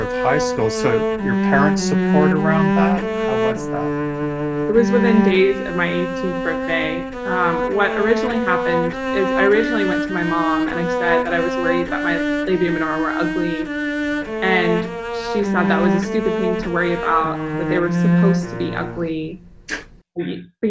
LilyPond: \new Staff \with { instrumentName = "cello" } { \time 4/4 \tempo 4 = 101 b4 a4 g4 fis4 | g4 a4 d2 | g4 c'2. | b4 a4 b4 c'4 |
d'4 dis'4 b4 c'4 | d'4 dis'2 d'4 | a4 ais4 g4 a4 | ais4 dis4 f4 ais,4 | }